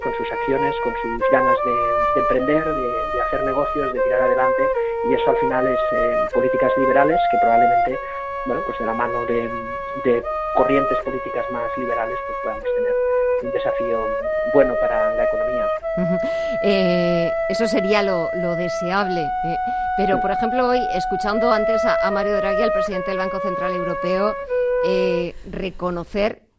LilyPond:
\new Staff \with { instrumentName = "flute" } { \time 4/4 \tempo 4 = 76 ais'4. c''8 d''4 dis''4~ | dis''4 c''4 ais'4 dis''4 | c''4 f''4 cis''2~ | cis''4 dis''4 cis''2 |
b'4 cis''4 dis''2 | e''1 | fis''2. e''4 | dis''4 cis''2 b'4 | }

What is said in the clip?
con sus acciones, con sus ganas de, emprender, de, hacer negocios, de tirar adelante, y eso al final es eh, políticas liberales que probablemente, bueno, pues de la mano de, corrientes políticas más liberales, pues podamos tener un desafío bueno para la economía. Eh, eso sería lo, deseable. pero, por ejemplo, hoy, escuchando antes a, a, Mario Draghi, al presidente del Banco Central Europeo, reconocer